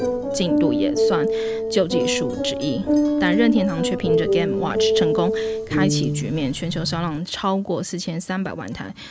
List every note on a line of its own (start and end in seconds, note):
0.00 0.23 B3
0.23 0.46 C#4
0.47 0.94 D4
0.94 1.89 A3
1.90 2.36 B3
2.36 2.84 C#4
2.86 3.53 D4
3.53 3.76 C#4
3.76 4.00 B3
4.05 4.25 A3
4.25 4.73 G3
4.73 5.68 A3
5.70 6.18 D3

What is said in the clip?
进度也算旧技术之一，但任天堂却凭着 Game Watch 成功 开启局面，全球销量超过四千三百万台，